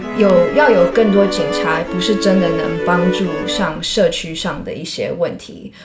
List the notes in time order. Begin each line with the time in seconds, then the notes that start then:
0.00 G#3 B3 G#4 E5
0.47 A#3 C#4
0.92 B3 D4 F#4 D5
1.37 G#4
1.84 C#4 E4 A4 C#5
2.76 D4 F#4 B4
3.22 B3 D4 C#5
3.45 D5